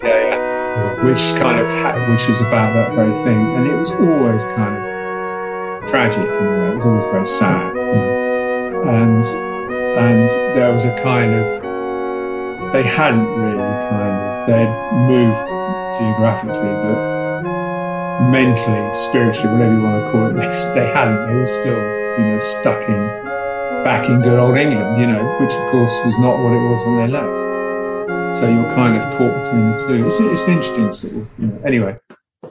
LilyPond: <<
  \new Staff \with { instrumentName = "trumpet" } { \time 4/4 \tempo 4 = 62 b'4. cis''8 dis''8 e''8 fis''4 | cis''2 b'4 cis''4 | dis''4 cis''4 dis''4 f''4 | fis''2 gis''2 |
ais''4 fis''4 gis''2 | fis''4 f''4 dis''2 | f''4 fis''4 gis''4 ais''4 | dis''4 f''2 dis''4 | }
  \new Staff \with { instrumentName = "horn" } { \time 4/4 fis'4 gis'8 ais'8 b'2~ | b'4 ais'4 gis'4 fis'4~ | fis'2. gis'4 | fis'4 ais'4 dis''4 cis''4~ |
cis''4 c''4 cis''2~ | cis''8 c''8 cis''4 c''2 | cis''2 b'4 ais'4 | gis'4. fis'8 gis'4. fis'8 | }
  \new Staff \with { instrumentName = "trombone" } { \time 4/4 dis'4 e'4 fis'2~ | fis'2 dis'8 e'8 dis'8 cis'8 | b4 fis4 b2 | cis'4 fis'2 f'4 |
fis'4 dis'4 f'2 | fis'4 gis'2.~ | gis'4 cis'8 dis'8 f'4 fis'4 | c'4 cis'2 c'4 | }
  \new Staff \with { instrumentName = "tuba" } { \time 4/4 b4 e4 b,4 dis8 e8 | fis2 gis4 ais4 | b4 ais4 b4 gis4 | ais4 fis4 b4 cis'4 |
fis4 dis4 f4 ais4 | dis4 f8 fis8 gis2 | cis'8 b8 ais4 gis4 fis4~ | fis4 f8 dis8 cis4 gis4 | }
>>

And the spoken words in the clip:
Yeah, yeah. Yeah. Which kind of ha- which was about that very thing, and it was always kind of tragic in a way. It was always very sad, you know. And and there was a kind of they hadn't really kind of they'd moved geographically, but mentally, spiritually, whatever you want to call it, they, they hadn't. They were still, you know, stuck in back in good old England, you know, which of course was not what it was when they left. So you're kind of caught between the two. It's, it's an interesting sort of, you know, anyway.